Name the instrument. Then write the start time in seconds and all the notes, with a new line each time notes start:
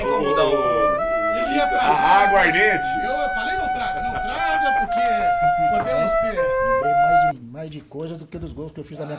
flute
0.01 B4
0.22 C#5
0.49 D5
0.98 E5
1.45 F#5
1.94 G5
2.44 F#5
4.37 G5
4.86 F5
5.83 E5
6.35 C5
6.82 F5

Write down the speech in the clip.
Tem como o. o- Ele ia trazer. A aguardente. Eu, eu falei não traga, não traga, porque podemos ter. Lembrei mais de, mais de coisa do que dos gols que eu fiz na minha